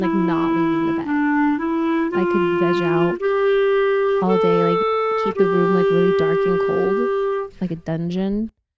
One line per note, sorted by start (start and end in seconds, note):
0.00 1.04 E4
1.04 1.58 D4
1.58 2.10 E4
2.10 3.17 F4
3.19 4.26 G4
4.26 5.33 A4
5.35 7.50 G4